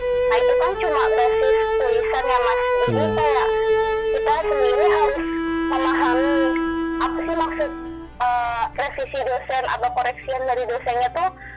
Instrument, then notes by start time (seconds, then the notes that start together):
violin
0.00 B4
0.73 A4
2.20 B4
2.91 A4
4.41 G#4
5.15 E4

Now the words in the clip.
Nah itu kan cuma basis tulisan ya mas. Jadi Iya. kayak kita sendiri harus memahami apa sih maksud eh, revisi dosen atau koreksian dari dosennya tuh